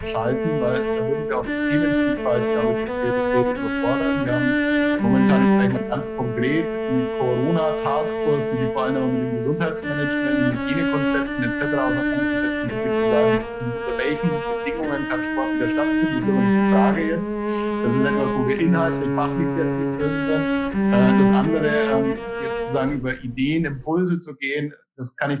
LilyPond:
\new Staff \with { instrumentName = "cello" } { \time 4/4 \tempo 4 = 84 a2 d'4 a4 | b4 cis'4 d'4 g4 | a1~ | a4.~ a16 d'4 cis'4 d'16~ |
d'4.~ d'16 a4 ais4~ ais16~ | ais8. dis'2 g4 gis16~ | gis2 cis2 | cis'4 g4 a4 ais4 | }